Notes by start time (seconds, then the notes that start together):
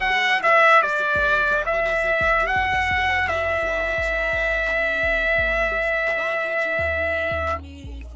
0.00 F#5
0.42 E5
0.81 D5
1.65 E5
2.47 F#5
3.28 E5